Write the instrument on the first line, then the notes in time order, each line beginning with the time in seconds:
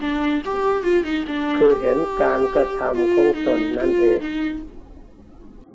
viola
0.00 D4
0.45 G4
0.83 F4
1.04 D#4
1.27 D4
1.69 G4
2.94 F4
3.33 D#4
3.80 F4
4.20 D#4